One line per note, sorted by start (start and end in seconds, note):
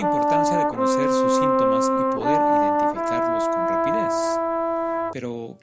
0.00 0.73 D4
0.74 2.20 C4
2.23 2.94 D4
2.94 5.13 E4